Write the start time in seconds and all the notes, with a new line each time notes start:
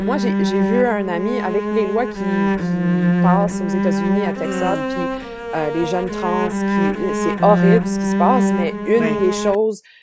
0.00 G3
0.85 G#3
2.15 G3
2.60 F3
3.50 G3
4.35 C4
5.21 A#3
6.08 G#3
6.51 G3
6.94 G#3
7.39 F3
7.81 G3
8.67 G#3